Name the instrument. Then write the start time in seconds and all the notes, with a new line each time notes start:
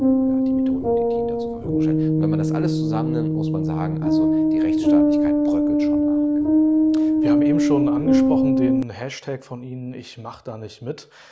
tuba
0.00 C4
0.83 A#3
1.64 D#3
4.01 D#4
4.83 D4
6.44 D#4
7.21 D4
8.05 C4